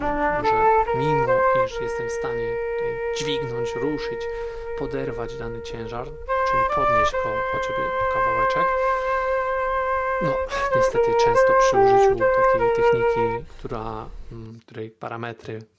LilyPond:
\new Staff \with { instrumentName = "flute" } { \time 4/4 \tempo 4 = 143 d'4 a'4 ais'4 c''4 | ais'1~ | ais'1~ | ais'2. c''4 |
d''4 c''2.~ | c''1~ | c''4 cis''8 c''8 ais'4 c''4 | g'4 c''4 ais'2 | }